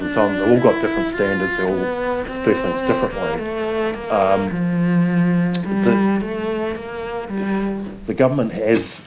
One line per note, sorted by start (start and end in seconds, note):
0.00 0.56 D4
0.57 1.13 E4
1.13 1.68 F4
1.68 2.24 B3
2.27 3.11 C4
3.11 3.38 A#3
3.38 3.94 A3
3.94 4.50 A#3
4.51 5.63 F3
5.65 6.21 G3
6.21 6.75 A3
6.75 7.28 A#3
7.28 7.84 G3